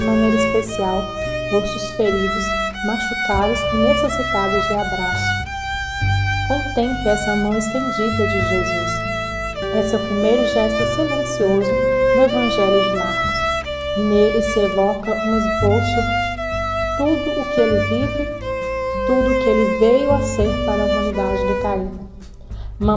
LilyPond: \new Staff \with { instrumentName = "violin" } { \time 4/4 \tempo 4 = 88 cis''4 dis''2 e''4 | fis''4 d''4 e''4 fis''4 | g''2 fis''4 e''4~ | e''2 d''2~ |
d''4 c''4 d''4 e''4 | d''2 e''4 f''4 | e''4 d''2 c''4~ | c''2 d''4 b'4 | }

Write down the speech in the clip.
maneira especial, rostos feridos, machucados e necessitados de abraço Contemple essa mão estendida de Jesus. Esse é o primeiro gesto silencioso no Evangelho de Marcos, e nele se evoca um esboço tudo o que ele vive, tudo o que ele veio a ser para a humanidade decaída. Uma